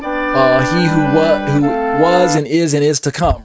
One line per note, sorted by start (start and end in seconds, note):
0.00 0.82 B3
0.00 1.60 D4
0.00 0.81 D5
0.00 1.61 G5
0.82 1.61 G3
0.82 1.61 B4
1.61 1.99 A3
1.61 2.01 C4
1.61 2.38 A4
1.61 2.38 F5
1.99 2.38 B3
1.99 2.38 D4